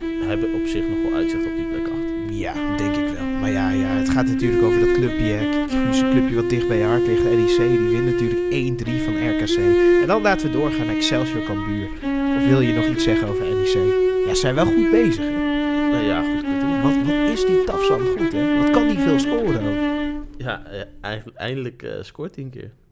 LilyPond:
\new Staff \with { instrumentName = "viola" } { \time 4/4 \tempo 4 = 95 e'1 | d'4 c'2 f'4 | dis'8 d'8 c'4 f'2~ | f'2 dis'4 f'4 |
dis'2. cis'4 | dis'8 e'8 fis'2 e'4 | d'2 cis'4 d'8 fis'8 | g'8 fis'16 e'16 d'4 cis'8 d'16 e'16 d'4 | }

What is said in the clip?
hebben op zich nog wel uitzicht op die plek 8. Ja, denk ik wel. Maar ja, ja, het gaat natuurlijk over dat clubje. hè. Guus, clubje wat dicht bij je hart ligt. NEC, die wint natuurlijk 1-3 van RKC. En dan laten we doorgaan naar Excelsior Cambuur. Of wil je nog iets zeggen over NEC? Ja, ze zijn wel goed bezig, hè? Nee, ja, goed kwartier. Wat, wat is die Tafsan goed, hè? Wat kan die veel scoren ook? Ja, eh, eindelijk eh, scoort hij een keer.